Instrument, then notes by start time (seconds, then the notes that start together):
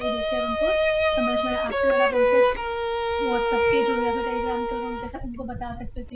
violin
0.00 D#5
1.71 C#5
2.12 B4
2.56 A#4